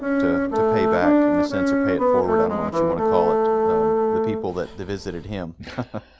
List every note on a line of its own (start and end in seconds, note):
0.00 0.49 C#4
0.50 0.99 A3
1.00 1.49 D4
1.49 1.97 C#4
1.97 2.22 B3
2.26 2.48 A3
2.48 2.71 G#3
2.71 2.96 E3
2.96 4.44 A3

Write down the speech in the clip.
to to pay back in a sense or pay it forward. I don't know what you want to call it. Um, the people that, visited him.